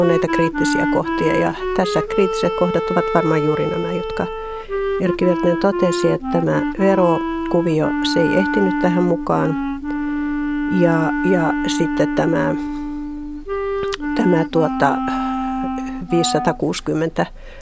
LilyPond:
\new Staff \with { instrumentName = "clarinet" } { \time 4/4 \tempo 4 = 116 fis'8 e'8 d'4 e'4 fis'8 gis'8 | a'1~ | a'4 g'8. f'16 e'4 f'4 | c'8 d'8 e'2 d'4~ |
d'2 cis'4 d'4~ | d'1~ | d'2 g'4 d'4 | c'2. b4 | }